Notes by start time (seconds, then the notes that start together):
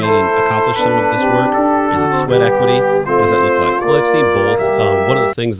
0.00 A3 E4 A4 C5
0.75 B3 D4 B4
1.16 C4 G4
1.53 D4 A4
1.90 D3 F#4
2.09 C4
2.27 G3 B3 G4
3.03 A3 C4 F4 C5
3.81 A#3 D5
4.58 G3 G4 E5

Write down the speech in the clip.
in and accomplish some of this work? Is it sweat equity? What does that look like? Well, I've seen both. Uh, one of the things